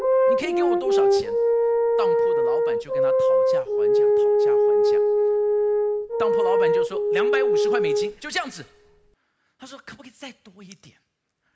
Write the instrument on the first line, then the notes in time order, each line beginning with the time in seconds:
horn
0.00 C5
0.42 F4
0.82 G4
1.23 A#4
2.88 C5
3.66 G#4
6.09 A#4
6.91 G#4